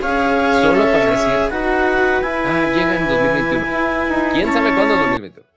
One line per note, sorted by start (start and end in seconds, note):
0.00 1.50 C#4
0.00 0.73 G#4
0.00 1.48 C#5
0.00 0.75 F5
0.73 1.10 A4
0.73 1.49 E5
1.14 1.50 G#4
1.48 2.22 D#4
1.48 2.23 F#4
1.48 4.44 B4
1.48 2.21 F#5
2.21 2.96 E4
2.21 5.17 E4
2.21 4.43 G#5
2.98 3.69 E3
3.69 4.06 E4
4.09 4.42 D#4
4.42 5.16 C#4
4.42 5.17 C#5
4.42 5.17 A5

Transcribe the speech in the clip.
Solo para decir, ah, llega en 2021. ¿Quién sabe cuándo en 2021?